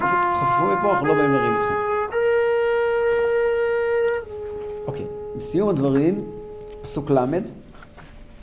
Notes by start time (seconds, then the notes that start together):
0.00 F4
1.04 G#4
2.11 A#4
4.22 G#4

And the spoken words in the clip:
פשוט תתחפפו מפה, אנחנו לא באים לריב איתכם. אוקיי, בסיום הדברים, פסוק ל',